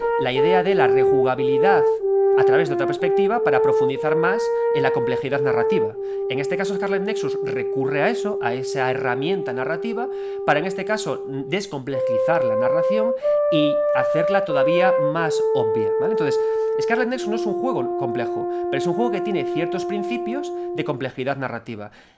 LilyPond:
\new Staff \with { instrumentName = "horn" } { \time 4/4 \tempo 4 = 91 ais'8 a'8 g'4 a'4 g'4 | f'8 g'8 a'4 ais'2 | a'4 g'2.~ | g'1~ |
g'2 c''2 | d''2 c''4 a'4~ | a'2 f'2~ | f'1 | }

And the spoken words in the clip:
la idea de la rejugabilidad a través de otra perspectiva para profundizar más en la complejidad narrativa. En este caso, Scarlet Nexus recurre a eso, a esa herramienta narrativa, para en este caso descomplejizar la narración y hacerla todavía más obvia. ¿vale? Entonces, Scarlet Nexus no es un juego complejo, pero es un juego que tiene ciertos principios de complejidad narrativa.